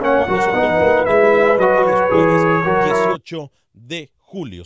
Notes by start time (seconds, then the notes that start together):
0.00 A#3 C#4 C#5 F#5
0.27 F#3 F#4 A#4
0.53 B3 D#4 B4
0.80 A#3
1.05 G#3 E4 E5
1.57 F#3 F#4 D#5
1.86 C#5
2.10 E3 G#4
2.64 F#3 F#4 A#4
2.89 E4